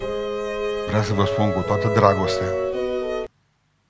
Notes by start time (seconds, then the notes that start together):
0.00 G#3 G#4 C5 D#5
1.09 C#4 C#5 E5
1.61 G#3 B4
2.17 A#3 F#4 C#5
2.72 B3 B4 D#5
3.01 A4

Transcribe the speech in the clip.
Vreau să vă spun cu toată dragostea